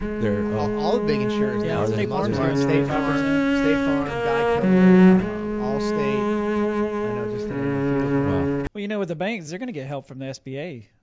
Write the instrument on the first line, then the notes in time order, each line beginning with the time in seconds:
cello
0.00 G#3
2.31 C#3
2.91 C#4
4.07 A#3
4.62 F#3
5.20 G#3
7.50 C#3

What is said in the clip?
their all, uh, all the big insurers Yeah, now. State most Farm's part. doing State Farm, 25%. State Farm, Geico, um, Allstate. I know, just to name a few of them. wow Well, you know, with the banks, they're going to get help from the SBA